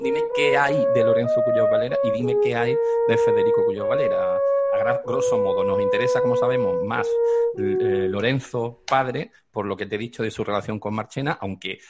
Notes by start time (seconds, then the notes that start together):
0.00 A#4
0.29 B4
0.62 C#5
1.23 D#5
1.87 C#5
2.20 G#4
2.51 A#4
3.76 C#5
5.04 B4
6.94 A#4
7.54 F#4